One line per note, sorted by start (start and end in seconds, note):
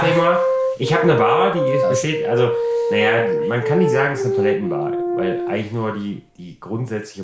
0.00 0.76 C5
0.81 1.53 A#4
1.53 2.04 C5
2.09 3.59 A#4
3.59 4.10 A4
4.13 4.61 G4
4.61 5.62 F4